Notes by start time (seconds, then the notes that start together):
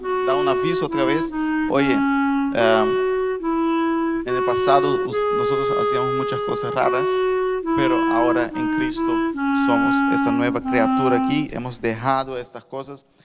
0.00 F#4
0.87 E4
1.28 D#4
1.74 C#4
2.55 F#4
3.39 E4
4.24 F#4
5.09 G#4
6.80 F#4
7.62 E4
8.50 D#4
8.92 E4
9.33 C#4
10.61 C4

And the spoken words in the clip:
da un aviso otra vez. Oye, ah, en el pasado nosotros hacíamos muchas cosas raras, pero ahora en Cristo somos esta nueva criatura aquí, hemos dejado estas cosas.